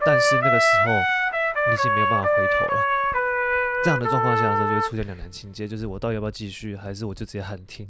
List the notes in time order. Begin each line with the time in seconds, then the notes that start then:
0.00 D5
0.41 E5
0.86 F#5
1.32 E5
1.54 D5
1.77 C#5
2.23 D5
2.68 C#5
3.13 B4
4.03 A4